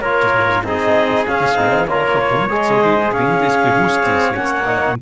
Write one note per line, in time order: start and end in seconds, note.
0.00 0.62 A#3
0.00 0.65 F4
0.00 0.63 A#4
0.00 0.63 C#5
0.63 1.25 C4
0.63 1.26 D#4
0.63 1.89 G#4
0.63 1.25 D#5
1.26 1.56 C#4
1.26 1.54 C#4
1.26 1.88 F5
1.54 1.85 C4
1.54 1.86 D#4
1.87 2.49 A#3
1.87 2.49 F4
1.87 2.20 A#4
1.87 2.50 C#5
2.21 2.82 C#5
2.49 3.11 G#3
2.49 4.33 G#4
2.49 3.12 D#5
2.82 3.13 C5
3.11 4.02 C#4
3.11 4.95 C#5
3.11 4.35 F5
4.02 4.33 C4
4.33 4.95 A#3
4.33 4.64 C#4
4.33 4.95 F#5
4.65 4.95 D#4